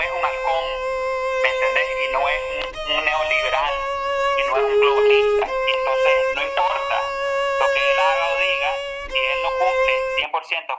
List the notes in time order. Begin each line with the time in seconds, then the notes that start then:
0.00 C5
2.74 D#5
3.65 C#5
4.54 G#4
5.46 C5
6.36 C#5
9.10 C5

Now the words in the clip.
es un halcón, ¿me entendés? Y no es un, un neoliberal y no es un globalista. Y entonces no importa lo que él haga o diga, si él no cumple 100%